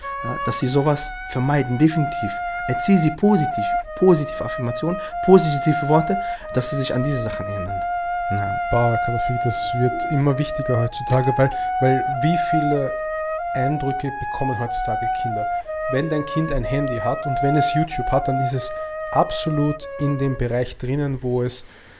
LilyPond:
\new Staff \with { instrumentName = "flute" } { \time 4/4 \tempo 4 = 94 cis''4 fis''2 f''4~ | f''4 fis''8 f''8 dis''2 | f''2 dis''2 | f''1 |
dis''4 gis''4 fis''4 f''4 | dis''4 f''8 fis''8 gis''4 fis''4 | f''8 dis''8 cis''4 dis''4 f''4 | fis''8 f''8 dis''2 cis''4 | }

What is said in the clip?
ja, dass sie sowas vermeiden, definitiv. Erziehe sie positiv, positive Affirmationen, positive Worte, dass sie sich an diese Sachen erinnern. Ja. Das wird immer wichtiger heutzutage, weil, weil wie viele Eindrücke bekommen heutzutage Kinder? Wenn dein Kind ein Handy hat und wenn es YouTube hat, dann ist es absolut in dem Bereich drinnen, wo es